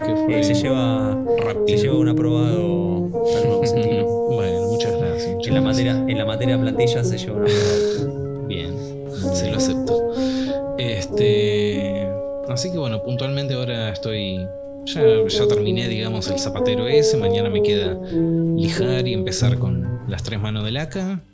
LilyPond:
\new Staff \with { instrumentName = "tuba" } { \time 4/4 \tempo 4 = 96 dis'8 d'8 c'4 ais8 gis8 dis4 | f4 ais2.~ | ais8. c'4 cis'8 c'8 ais8 fis8 gis16~ | gis8. cis2 cis'8 c'8 ais16~ |
ais16 c'8 cis'4 gis4 cis'4~ cis'16~ | cis'1 | a8 gis8 fis4 cis'8 b8 a8 ais8 | gis8 fis8 e4 fis4 b,4 | }